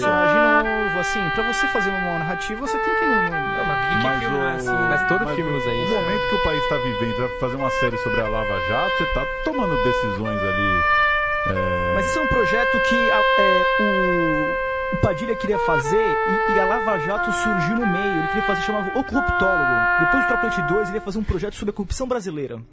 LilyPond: \new Staff \with { instrumentName = "oboe" } { \time 4/4 \tempo 4 = 91 d'4 g'2. | a'4 g'2 fis'4 | b'2.~ b'8 c''8 | b'8 c''2 b'4 d''8~ |
d''4. c''2~ c''8~ | c''2.~ c''8 ais'8 | a'2 f'4 g'4~ | g'4 f'2. | }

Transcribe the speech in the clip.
personagem novo, assim, pra você fazer uma narrativa, você tem que ir no. no- Não, mas que, que Mas filme o- não é assim? né? Mas todo mas filme usa isso. O momento que o país está vivendo, vai fazer uma série sobre a Lava Jato, você tá tomando decisões ali. é, Mas isso é um projeto que a- é, o, o Padilha queria fazer e, e a Lava Jato surgiu no meio. Ele queria fazer, chamava O Corruptólogo. Depois do Troplet 2, ele ia fazer um projeto sobre a corrupção brasileira.